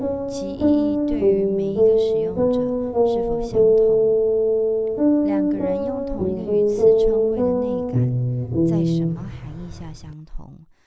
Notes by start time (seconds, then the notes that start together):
0.00 C#4
0.60 D4
1.20 G3
1.75 A3
2.36 B3
2.93 A#3
3.52 A3
4.97 D4
5.59 C#4
6.19 F#3
6.46 G#3
6.78 A3
7.36 B3
7.93 B2
8.53 E3